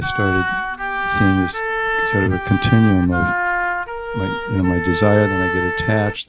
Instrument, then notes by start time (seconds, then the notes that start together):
oboe
0.00 F#4
0.77 G4
1.53 A4
2.29 G4
3.11 F4
3.86 A#4
4.62 A4